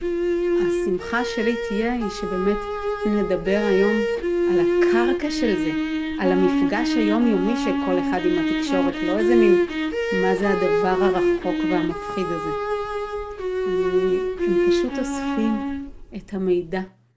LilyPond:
\new Staff \with { instrumentName = "viola" } { \time 4/4 \tempo 4 = 121 f'2 ais'2 | gis'2. ais'4~ | ais'8 f'2 dis'4.~ | dis'8 cis'4 dis'4 cis'4.~ |
cis'8 dis'4 cis'8 dis'8 f'4 dis'8 | ais'4 gis'4 fis'8 f'8 dis'4 | gis'2. fis'4~ | fis'4 f'4 cis'2 | }